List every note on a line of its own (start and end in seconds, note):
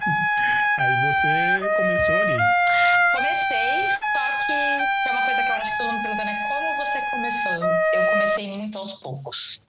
0.00 0.78 G#5
0.78 1.58 G5
1.60 2.37 D#5
2.37 3.17 F5
3.17 3.97 G5
4.01 4.79 G#5
4.79 5.59 G5
5.60 7.60 G#5
7.61 8.37 D#5